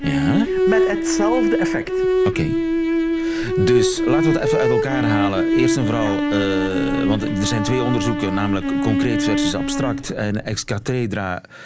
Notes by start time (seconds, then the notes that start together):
0.00 C#4
0.46 F#4
0.91 E4
1.87 F#4
2.34 E4
3.46 F#4
3.96 E4
4.40 A4
4.88 D4
5.35 E4
5.78 D4
6.70 C#4
7.20 D4
8.61 C#4
9.07 D4
9.53 C#4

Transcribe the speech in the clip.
Ja? Met hetzelfde effect. Oké. Dus laten we het even uit elkaar halen. Eerst en vooral, eh, want er zijn twee onderzoeken, namelijk concreet versus abstract en ex cathedra